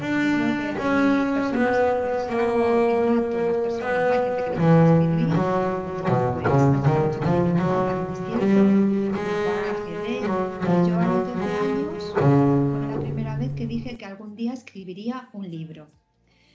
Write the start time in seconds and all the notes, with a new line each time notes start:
0.00 D4
0.78 C#4
1.55 B3
2.29 A#3
3.81 B3
4.57 E3
5.34 F#3
6.08 B2
6.48 C#3
6.85 D#3
7.25 F3
7.58 F#3
8.39 G3
9.15 G#3
10.26 F#3
10.65 F3
11.03 F#3
11.40 G#3
12.20 C#3